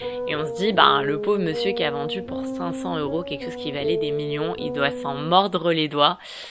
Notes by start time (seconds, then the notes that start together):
0.00 B3
0.37 A#3
0.76 G#3
1.51 A#3
2.27 C4
3.05 C#4
3.40 B3
3.81 A3
4.57 B3